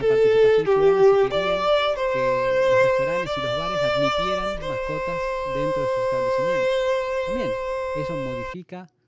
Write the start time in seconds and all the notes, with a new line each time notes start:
0.00 A4
0.65 G4
1.30 D5
1.95 C5
3.25 D5
4.61 C5